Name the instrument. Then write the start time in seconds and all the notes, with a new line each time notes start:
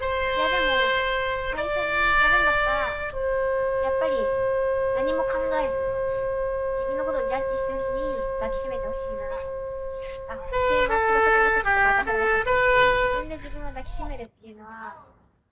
oboe
0.00 C5
1.57 D5
3.13 C5
10.51 B4
10.89 A4
11.64 G4
12.06 A4
12.45 B4